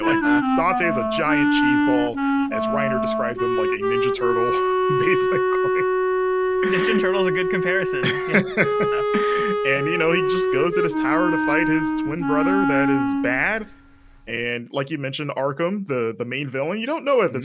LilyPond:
\new Staff \with { instrumentName = "clarinet" } { \time 4/4 \tempo 4 = 143 e'8 d'8 c'8 b8 a4 d'4~ | d'4 cis'4 a2 | fis'4 g'4 fis'2~ | fis'1~ |
fis'1~ | fis'8 gis'2.~ gis'8 | fis'4. gis'8 dis'2~ | dis'4 cis'2. | }